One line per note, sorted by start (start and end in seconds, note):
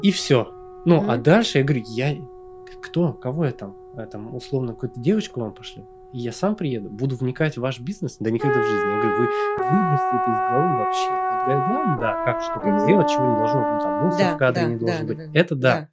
0.00 8.40 F#4
8.40 9.58 G#4
9.58 11.98 F#4
12.00 12.60 E4
12.60 14.40 D4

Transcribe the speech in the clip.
И все. Ну, угу. а дальше я говорю, я кто, кого я там, э, там условно какую-то девочку вам пошлю, и я сам приеду, буду вникать в ваш бизнес, да никогда в жизни. Я говорю, вы выбросьте это из головы вообще. Вот гайдлайн, да, как что там угу. сделать, чего не должно, ну, там мусор да, в кадре да, не должен да, быть. Да, это да.